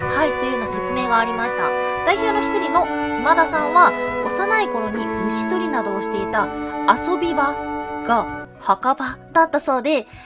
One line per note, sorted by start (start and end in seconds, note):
0.00 0.70 B3
0.00 2.11 F#4
0.00 1.03 B4
0.00 0.71 D5
0.70 1.39 F#3
0.70 1.42 C#5
1.03 1.39 A#4
1.39 2.10 B3
1.39 2.12 B4
1.39 2.11 D5
2.11 2.81 C#4
2.11 2.83 E4
2.11 3.52 A4
2.11 2.81 E5
2.82 3.52 D4
2.82 3.19 D4
2.82 3.53 F#5
3.19 3.54 C#4
3.52 4.94 G#3
3.52 4.93 B3
3.52 4.93 B4
3.52 4.24 E5
4.24 4.59 D5
4.59 6.35 C#5
4.93 6.35 A3
4.93 6.34 E4
4.93 8.45 A4
6.35 8.45 D4
6.35 8.45 F#5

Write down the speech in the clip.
はい、というような説明がありました。代表の一人の島田さんは、幼い頃に虫取りなどをしていた遊び場が墓場だったそうで、